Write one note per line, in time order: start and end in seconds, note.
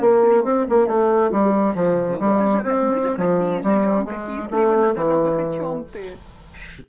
0.00 0.44 A#3
0.44 0.66 C4
0.69 0.87 A#3
0.87 1.31 A3
1.31 1.75 G3
1.75 2.18 F3
2.19 2.63 G3
2.63 3.17 C4
3.17 3.61 F3
3.63 4.04 G3
4.04 4.48 G#3
4.50 4.94 A3
4.95 5.83 E3